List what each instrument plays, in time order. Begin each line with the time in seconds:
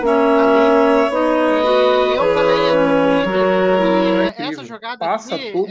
0.00 bassoon A#3, clarinet C#4 E5
0.06 violin C#5
1.09 bassoon B3, clarinet D#4 D#5
1.63 clarinet F#4, violin B4
2.18 bassoon E3, clarinet G#4 C#5
2.71 clarinet C#4
3.24 bassoon F#3, clarinet F#4, violin A#4
3.77 clarinet E4